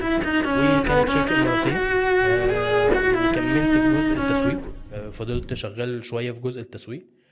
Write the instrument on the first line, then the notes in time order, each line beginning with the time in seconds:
cello
0.00 E4
0.23 D#4
0.44 C#4
0.86 B3
1.07 C#4
1.27 D#4
1.46 E4
1.69 F#4
2.49 G#4
2.94 F#4
3.14 E4
3.34 D#4
4.16 C#4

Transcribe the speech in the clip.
وكانت شركة إماراتية آه، وكملت في جزء التسويق آه، فضلت شغال شوية في جزء التسويق.